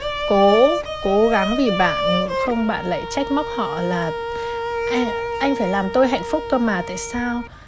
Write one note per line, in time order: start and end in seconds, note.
0.00 0.83 D5
0.85 1.65 D#5
1.65 2.28 D5
2.28 2.49 C5
2.50 7.47 A#4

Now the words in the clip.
cố cố gắng vì bạn. Nếu không bạn lại trách móc họ là anh phải làm tôi hạnh phúc cơ mà, tại sao